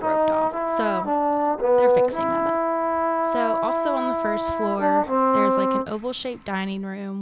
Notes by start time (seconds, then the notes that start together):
0.00 D#4
0.52 E4
1.05 D4
1.59 B3
2.12 E4
4.79 D4
5.06 C4